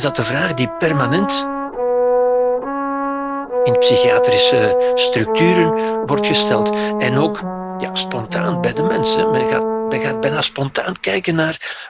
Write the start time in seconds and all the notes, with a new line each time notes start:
0.00 E4
0.85 C#4
1.74 B3
2.63 C#4
3.47 B3
5.23 A3
6.07 G#3
7.40 F#3
8.27 F3
8.71 A3